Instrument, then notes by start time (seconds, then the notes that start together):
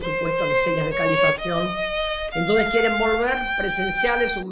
violin
0.01 C5
0.91 C#5
1.37 D#5
2.31 F5
3.27 G5